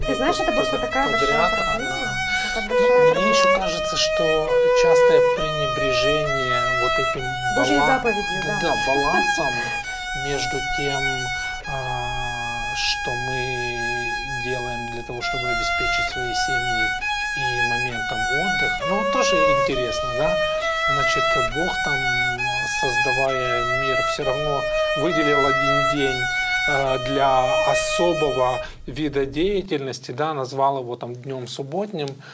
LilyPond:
\new Staff \with { instrumentName = "violin" } { \time 4/4 \tempo 4 = 67 dis''4 e''4 fis''4 b'8 cis''8 | dis''4 b'4 dis''4 e''4 | fis''4 gis''2 fis''4~ | fis''4 gis''2.~ |
gis''4 f''4 fis''4 gis''4 | fis''4 cis''4 dis''4 e''4 | fis''4 gis''4 e''4 dis''4 | e''4 fis''4 dis''2 | }